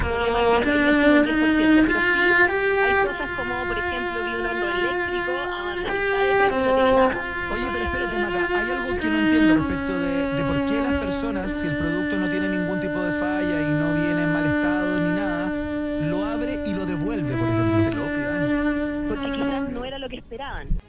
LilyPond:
\new Staff \with { instrumentName = "cello" } { \time 4/4 \tempo 4 = 97 ais4 d'4 dis'4 f'4 | g'4 f'2.~ | f'4. g'4 c'4 f'8~ | f'2~ f'8 dis'4 cis'8~ |
cis'2~ cis'8 d'4.~ | d'1~ | d'1 | e'4 d'2 cis'4 | }